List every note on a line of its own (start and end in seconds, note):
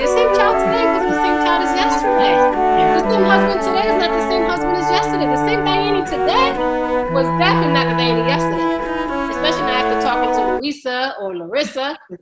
0.00 0.51 B3
0.00 0.27 F#4
0.00 0.50 B4
0.00 0.52 D5
0.28 0.38 G4
0.38 0.76 F#4
0.50 1.02 C#4
0.50 2.01 A4
0.50 0.99 E5
0.76 1.01 E4
0.99 1.53 D4
0.99 3.53 D4
0.99 2.00 F#5
1.53 2.02 C#4
2.01 2.52 B3
2.01 2.52 B4
2.01 2.52 G5
2.52 3.03 A3
2.52 3.02 F#4
2.52 3.00 F#5
3.00 3.51 G3
3.00 3.54 B4
3.00 4.52 E5
3.51 4.51 A3
3.51 3.79 C#4
3.51 6.03 A4
3.84 4.02 D4
4.02 4.53 C#4
4.54 6.06 D3
4.54 6.05 D4
4.54 7.06 F#5
6.03 6.55 A#3
6.03 6.53 F#4
6.03 6.30 F#4
6.30 6.53 C#4
6.53 7.06 B3
6.53 7.04 D#4
6.53 9.07 B4
7.06 8.55 E3
7.06 10.08 E4
7.06 9.58 G#5
8.55 8.80 E4
8.85 9.08 D#4
9.08 9.33 C#4
9.08 10.09 C#5
9.33 9.58 B3
9.58 10.09 A3
9.58 10.59 F#5
10.08 10.60 B3
10.08 10.59 D#4
10.08 10.34 B4
10.34 10.44 A4
10.44 10.56 F#4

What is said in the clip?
The same child today wasn't the same child as yesterday. Yeah. The same husband today is not the same husband as yesterday. The same Diane today was definitely not the Diane yesterday. Especially now after talking to Louisa or Larissa.